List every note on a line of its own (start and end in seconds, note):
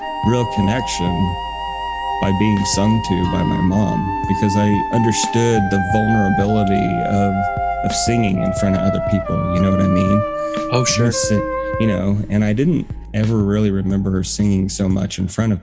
0.00 3.69 A#5
3.69 5.53 A5
5.53 6.45 G5
6.47 8.32 F5
8.32 9.24 E5
9.24 11.09 D5
11.11 12.04 C5